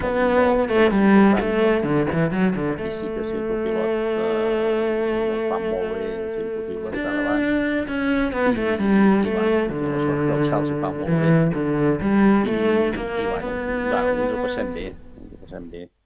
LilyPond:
\new Staff \with { instrumentName = "cello" } { \time 4/4 \tempo 4 = 130 b4. a8 g4 a4 | d8 e8 fis8 d8 a2~ | a1~ | a2. d'4~ |
d'4 cis'4 b8 a8 g4 | a4 d2. | e4 d4 g4 a4 | ais4 b2. | }